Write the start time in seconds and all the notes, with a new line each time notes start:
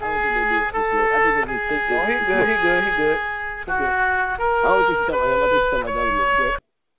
0.00 G#4
0.73 A4
1.46 G#4
3.67 F#4
4.38 A#4
5.12 B4
5.85 C#5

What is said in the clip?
I don't think they'd be wanting to smoke. I think they just think they. Oh, he good. smoke. He good. He good. He good. I don't think she talking about him. I think she talking about the other nigga. Good.